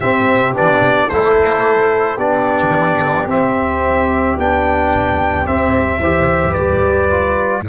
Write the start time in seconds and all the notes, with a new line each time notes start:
0.00 C4 G4 E5
0.54 B3 D4 D5
1.07 A3 E4 A4 C5
2.16 B3 D4 G4 D5
3.26 C4 E5
4.37 B3 D4 G5
5.46 C4 E5
5.99 E3 G4 C5
6.50 G3 B4 D5
7.10 F4